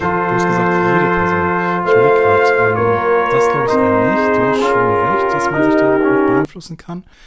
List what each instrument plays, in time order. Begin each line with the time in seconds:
0.00 tuba F3, trombone F4, horn A4, trumpet C5
1.83 tuba A3, horn C5, trumpet F5
2.75 tuba A#3, horn A#4, trumpet C#5
3.66 tuba C4, trombone D#4, trumpet C5
4.13 horn G#4
4.60 tuba C#4, trombone F4, trumpet A#4
5.09 horn G4
5.31 horn F4
5.52 trombone D#4, tuba D#4, horn G4
6.03 trombone C#4